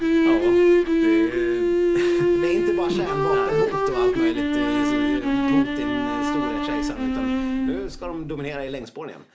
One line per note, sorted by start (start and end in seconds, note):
0.00 0.40 E4
0.40 0.84 F4
0.87 1.30 E4
1.32 3.06 F4
3.06 3.48 G4
3.48 3.70 A4
3.71 3.92 G4
3.92 4.13 F#4
4.15 4.34 E4
4.34 5.21 D4
5.22 5.65 C#4
5.65 6.95 D4
6.95 7.82 C4